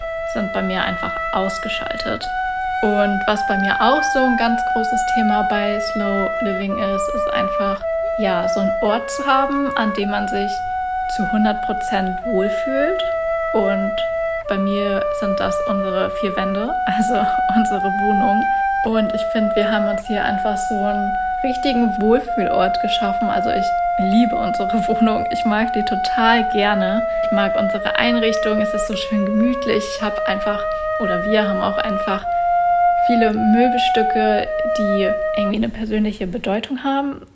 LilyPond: \new Staff \with { instrumentName = "flute" } { \time 4/4 \tempo 4 = 54 e''2 fis''4 g''4 | fis''4 e''4 d''4 e''4 | cis''4 fis''2 e''4~ | e''4 d''2 fis''4 |
g''4 e''4 fis''2 | f''2. fis''4 | e''4 dis''4 cis''4 dis''4~ | dis''4 f''4 fis''4 dis''4 | }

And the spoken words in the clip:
sind bei mir einfach ausgeschaltet. Und was bei mir auch so ein ganz großes Thema bei Slow Living ist, ist einfach, ja, so einen Ort zu haben, an dem man sich zu 100% wohlfühlt. Und bei mir sind das unsere vier Wände, also unsere Wohnung. Und ich finde, wir haben uns hier einfach so einen richtigen Wohlfühlort geschaffen. Also ich liebe unsere Wohnung. Ich mag die total gerne. Ich mag unsere Einrichtung. Es ist so schön gemütlich. Ich habe einfach, oder wir haben auch einfach viele Möbelstücke, die irgendwie eine persönliche Bedeutung haben.